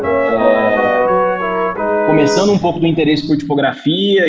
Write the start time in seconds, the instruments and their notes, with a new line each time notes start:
0.00 tuba A#3, trombone C#4, horn C#5, trumpet E5
0.37 tuba B3, trombone D#4, trumpet D#5
0.53 trombone E4
0.75 trombone F#4, horn B4
1.06 tuba F#3, trumpet C#5
1.39 trombone E4, horn A#4
1.76 tuba G#3, trombone D#4, horn G#4, trumpet B4